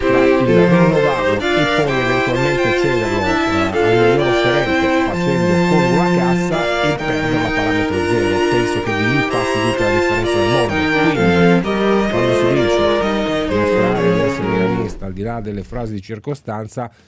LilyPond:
<<
  \new Staff \with { instrumentName = "violin" } { \time 4/4 \tempo 4 = 129 c''2. f''4 | g''4 a''8 g''8 a''2 | f''4 g''2 a''4~ | a''2 f''4 g''4~ |
g''4 ais''2 g''4 | ais''4 a''4 ais''4 g''4 | f''4 dis''2 d''4 | dis''4 c''4 cis''4 ais'4 | }
  \new Staff \with { instrumentName = "violin" } { \time 4/4 g'4 a'8 ais'8 c''4 d''4 | c''2. e''4 | a'4 d''4 c''2~ | c''2 d''4 ais'4~ |
ais'1 | c''2 d''4 ais'4 | a'4 ais'4 c''4 ais'4~ | ais'4 gis'2~ gis'8 fis'8 | }
  \new Staff \with { instrumentName = "viola" } { \time 4/4 e'4 f'8 g'8 a'8 g'8 f'8 ais'8 | g'4 f'2 e'4 | f'2 e'4 f'4~ | f'2. dis'4~ |
dis'4 f'2 g'4~ | g'4 f'2 dis'8 d'8 | c'4 g'4 f'2 | dis'2 cis'2 | }
  \new Staff \with { instrumentName = "cello" } { \time 4/4 c'4 f4 f'8 dis'8 d'4 | e'4 f'4. e'8 d'8 cis'8 | d'8 c'8 ais4 c'4 f4~ | f2 ais4 dis4 |
dis'4 d'2 dis'4 | e'4 f'4 ais4 dis4 | f4 g4 a4 ais8 gis8 | g8 dis8 gis8 fis8 f8 cis8 fis4 | }
>>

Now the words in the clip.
tra il rinnovarlo e poi eventualmente cederlo eh, al miglior offerente facendo congrua cassa e il perderlo a parametro zero. Penso che di lì passi tutta la differenza del mondo. Quindi, quando si dice dimostrare di essere milanista, al di là delle frasi di circostanza,